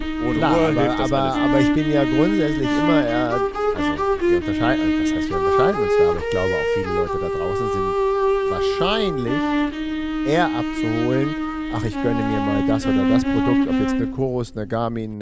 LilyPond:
\new Staff \with { instrumentName = "viola" } { \time 4/4 \tempo 4 = 136 dis'2. d'4 | dis'2 d'4 dis'8 g'8 | gis'8 d'8 g'8 f'8 dis'2 | g'4 gis'4 ais'4. gis'8 |
g'1~ | g'4 d'4 dis'2~ | dis'2. cis'4~ | cis'4 c'4 cis'4 c'4 | }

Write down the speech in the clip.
Ohne Klar, Uhr aber, hilft das aber, alles nicht. aber ich bin ja grundsätzlich immer eher, also wir unterscheiden, also was heißt wir unterscheiden uns da, aber ich glaube auch viele Leute da draußen sind wahrscheinlich eher abzuholen, ach, ich gönne mir mal das oder das Produkt, ob jetzt eine Chorus, eine Garmin,